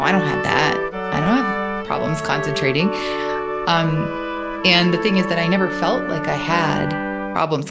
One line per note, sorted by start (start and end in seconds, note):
0.00 0.43 D3
0.00 0.45 F#4
0.00 0.91 A4
0.00 0.90 D5
0.46 0.91 E3
0.46 0.89 G4
0.89 1.37 F#3
0.89 2.28 A4
0.89 1.84 D5
0.89 1.82 F#5
1.39 1.85 G3
1.85 2.77 A3
1.85 2.76 C#5
1.85 2.78 E5
2.30 2.76 G4
2.76 3.70 D3
2.76 3.68 F#4
2.76 3.68 A4
2.76 4.62 D5
3.68 4.62 G#3
3.68 5.54 E4
3.68 4.59 B4
4.59 5.05 A3
4.59 6.44 A4
4.59 5.53 C#5
5.05 5.51 G3
5.53 6.47 F#3
5.53 7.37 D4
5.53 6.46 D5
6.47 7.37 G3
6.47 7.37 G4
6.47 7.37 B4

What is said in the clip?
I don't have that. I don't have problems concentrating. Um, and the thing is that I never felt like I had problems